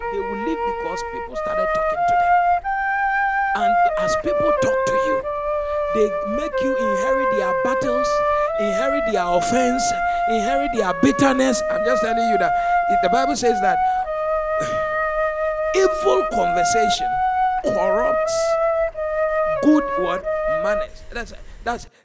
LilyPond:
\new Staff \with { instrumentName = "flute" } { \time 4/4 \tempo 4 = 92 ais'2 dis''4 f''4 | g''4. f''8 dis''8 d''8 c''4 | d''2 c''2 | d''4 e''4 f''2~ |
f''8 cis''4 dis''4 f''4.~ | f''8 fis''4 dis''2~ dis''8~ | dis''4 f''4 fis''4 dis''4 | e''4 dis''4 cis''4 dis''4 | }